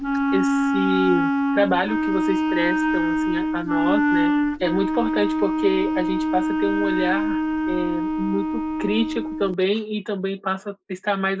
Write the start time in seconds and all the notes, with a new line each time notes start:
0.00 C#4
1.85 D#4
3.65 D4
4.60 D#4